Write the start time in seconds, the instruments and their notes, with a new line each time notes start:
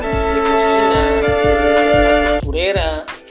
0.00 cello C#4, viola A4, violin E5 A5
1.21 cello D4, violin D5 F5